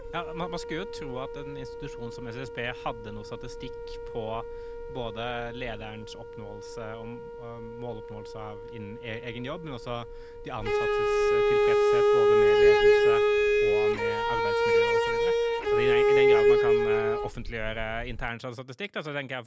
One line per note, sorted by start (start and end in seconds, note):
0.00 10.66 A#4
10.66 13.94 G#4
13.97 15.62 A#4
15.64 17.28 G#4